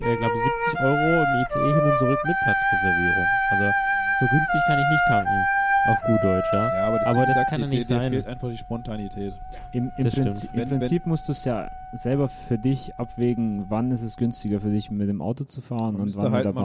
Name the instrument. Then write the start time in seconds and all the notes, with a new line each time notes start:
flute
0.01 A#4
0.74 F5
1.49 D5
2.23 G5
4.48 F5
5.24 G5
6.01 E5
7.13 G5
7.50 F#5